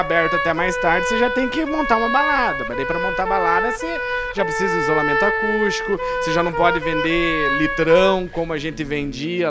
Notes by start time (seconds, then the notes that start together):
0.00 C#5
0.55 B4
1.65 C#5
2.71 B4
3.24 A4
3.79 B4
4.36 A4
5.98 B4
6.52 A#4
6.81 B4
7.08 C#5
7.88 B4